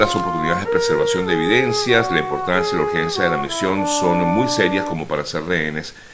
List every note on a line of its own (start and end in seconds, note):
0.00 0.62 F4
0.64 1.26 A#4
1.26 1.88 G#4
1.88 2.50 F#4
2.53 3.15 G#4
3.15 3.46 F#4
3.47 3.74 E4
3.74 4.99 D4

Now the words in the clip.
las oportunidades de preservación de evidencias. La importancia y la urgencia de la misión son muy serias como para ser rehenes